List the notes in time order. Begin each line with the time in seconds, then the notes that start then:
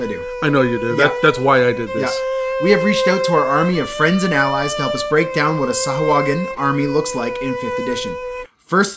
0.00 B4
1.86 C5
3.72 D5
5.16 C5
6.58 B4